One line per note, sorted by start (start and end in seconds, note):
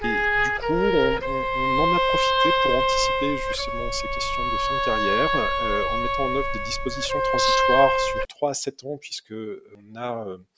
0.00 0.59 G#4
0.61 1.20 A#4
1.21 3.56 C5
3.57 7.09 C#5
7.09 8.25 C5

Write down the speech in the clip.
Et du coup, on, en a profité pour anticiper justement ces questions de fin de carrière en mettant en œuvre des dispositions transitoires sur 3 à 7 ans, puisque on a,